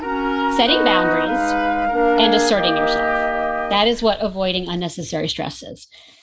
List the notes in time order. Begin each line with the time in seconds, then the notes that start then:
0.00 C#4 F#4 A#4 A#5
0.63 B3 D#4 F#4 D#5
1.26 G#3 B4 F5
1.88 A#3 D4 A#4
2.21 G#4
2.53 D#3 A#3 G4 D#5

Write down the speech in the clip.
setting boundaries and asserting yourself. That is what avoiding unnecessary stress is.